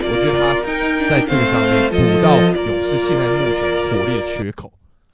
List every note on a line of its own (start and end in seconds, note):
0.00 0.34 A#3
0.00 0.63 F4
0.00 1.28 A#4
0.00 0.64 D5
0.36 0.63 F4
0.63 1.27 D#4
0.63 0.97 D#4
0.63 1.26 G5
0.97 1.28 D4
1.26 1.91 A3
1.26 1.89 C4
1.26 1.90 C5
1.26 1.90 F5
1.89 2.54 F3
1.89 4.42 F4
1.89 2.53 A4
1.89 2.53 D#5
2.53 4.42 A#3
2.53 4.42 A#4
2.53 4.42 D5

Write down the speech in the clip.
我觉得他在这个上面补到勇士现在目前火力的缺口，